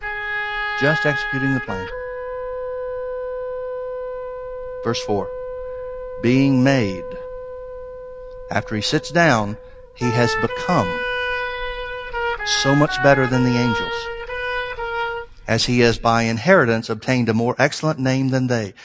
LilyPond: \new Staff \with { instrumentName = "oboe" } { \time 4/4 \tempo 4 = 126 gis'2.~ gis'8 ais'8 | b'1~ | b'1~ | b'1~ |
b'1~ | b'4 a'4 b'2~ | b'4. ais'8 gis'4 fis'8 gis'8 | ais'2 b'4 ais'4 | }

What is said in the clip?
Just executing the plan. Verse 4. Being made. After he sits down, he has become so much better than the angels as he has by inheritance obtained a more excellent name than they.